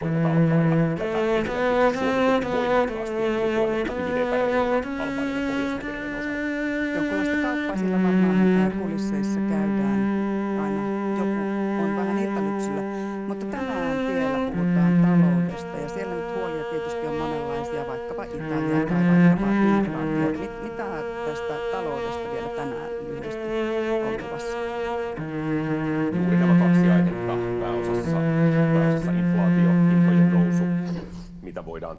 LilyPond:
\new Staff \with { instrumentName = "cello" } { \time 4/4 \tempo 4 = 62 e4 a8 b8 c'8 b8 a4 | b4 cis'4 d'2 | fis4 g2.~ | g2 c'4 f4 |
ais2. dis8 f8 | g8 dis8 ais2. | a4 ais4 dis4 f4 | ais,4 e4 f2 | }